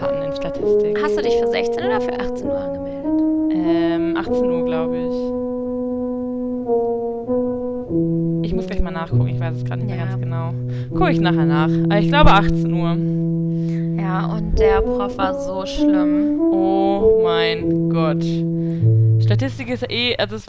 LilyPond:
\new Staff \with { instrumentName = "tuba" } { \time 4/4 \tempo 4 = 99 cis'4 gis4 ais4 b4 | cis'4 dis'4 e'4 b4~ | b2. ais4 | b4 e4 fis4 b,4~ |
b,2 e2~ | e1 | a8 b8 cis'4 d'4 e'4 | a4 e2 a,4 | }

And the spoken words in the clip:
hatten in Statistik. Hast du dich für 16 oder für 18 Uhr angemeldet? Ähm, 18 Uhr, glaube ich. Ich muss gleich mal nachgucken, ich weiß es gerade nicht mehr Ja. ganz genau. Gucke ich nachher nach. Aber ich glaube 18 Uhr. Ja, und der Prof war so schlimm. Oh mein Gott. Statistik ist eh, also es